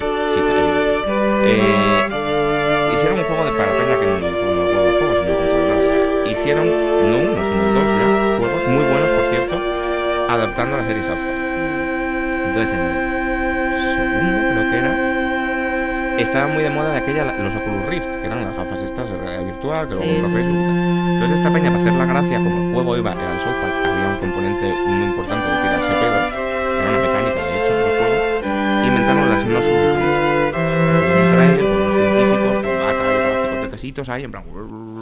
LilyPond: <<
  \new Staff \with { instrumentName = "violin" } { \time 4/4 \tempo 4 = 57 d''4. e''8 f''4 e''4 | d''2. e''4 | f''4 g''2.~ | g''1~ |
g''2. a''4~ | a''2 g''4 a''4 | g''8 f''8 e''4 f''4 g''4 | f''4 e''4 d''4 e''4 | }
  \new Staff \with { instrumentName = "violin" } { \time 4/4 a'4 b'8 cis''8 d''4 cis''4 | d''4 g'4 a'4 ais'4 | c''4 d''4 c''2~ | c''1~ |
c''1~ | c''1 | d''4 c''2 b'4 | a'8 b'8 c''4 b'4 c''4 | }
  \new Staff \with { instrumentName = "viola" } { \time 4/4 fis'4 g'4 a'4. g'8 | f'4 e'4 f'4 g'4 | f'2 e'2~ | e'1~ |
e'2. f'4~ | f'2 g'4 f'4 | d'4 g'4 a'4 d'8 e'8 | f'4 g'2. | }
  \new Staff \with { instrumentName = "cello" } { \time 4/4 d'4 g4 d4 a4 | ais2 a4 g4 | a4 ais4 c'2~ | c'1~ |
c'2. f4~ | f2 e'4 f'4 | b4 c'4 a4 g4 | d4 e8 f8 g4 c'4 | }
>>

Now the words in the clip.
Sí, claro, evidentemente. Eh, hicieron un juego de, para la peña que no le suben el huevo los juegos y no controle nada de nada. Hicieron, no uno, sino dos ya, juegos muy buenos, por cierto, adaptando a la serie South Park. Mm. Entonces, en el segundo, creo que era, estaba muy de moda de aquella los Oculus Rift, que eran las gafas estas de realidad virtual, que luego compró sí, Facebook sí. y tal. Entonces, esta peña, para hacer la gracia, como el juego iba, era el South Park, había un componente muy importante de tirarse pedos, era una mecánica, de hecho, del juego, inventaron las Nosulus Rift. Hicieron un tráiler con unos científicos, con bata y gráficos de quesitos ahí, en plan,